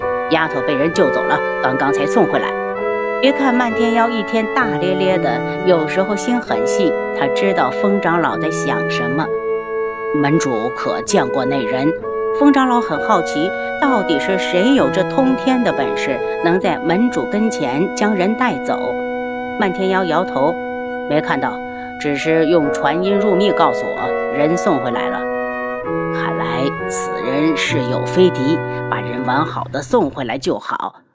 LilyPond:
<<
  \new Staff \with { instrumentName = "trumpet" } { \time 4/4 \tempo 4 = 65 d''2. e''4~ | e''4 fis''2 e''4~ | e''4 d''4 cis''2 | b'4 cis''4 fis''2 |
gis''2 fis''2~ | fis''1~ | fis''4 e''2 dis''4 | cis''2 b'2 | }
  \new Staff \with { instrumentName = "horn" } { \time 4/4 b'4 c''4 b'2 | a'2. b'4~ | b'4 gis'4 a'2 | b'4 a'4 cis''4 b'4~ |
b'1~ | b'1 | dis''2 cis''4 b'4~ | b'4 ais'4 fis'2 | }
  \new Staff \with { instrumentName = "trombone" } { \time 4/4 fis'8 g'8 a'4 g'8 fis'8 e'8 d'8 | cis'4 d'2 b4~ | b4 e'2.~ | e'2. dis'4 |
e'2 dis'2~ | dis'1~ | dis'8 cis'8 b4 fis'2 | gis'4 fis'8 e'8 d'2 | }
  \new Staff \with { instrumentName = "tuba" } { \time 4/4 b4 fis4 g4 gis4 | a4 d8 e8 fis4 gis4~ | gis4 e4 a2 | gis4 a4 ais4 b4 |
e8 fis8 gis8 a8 b2~ | b1~ | b8 ais8 gis4 ais4 b4 | e4 fis4 b,2 | }
>>